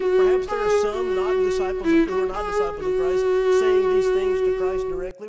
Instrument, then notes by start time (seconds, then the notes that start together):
viola
0.00 F#4
0.47 G#4
0.93 F#4
1.84 E4
2.08 F#4
2.34 G#4
2.80 F#4